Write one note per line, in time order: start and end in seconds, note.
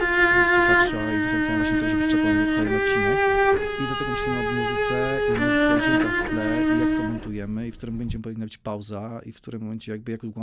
0.00 0.86 F4
0.86 2.65 D#4
2.66 3.55 G4
3.57 5.36 G#4
5.38 5.79 D4
5.79 6.02 D#4
6.03 6.25 F4
6.27 7.16 D#4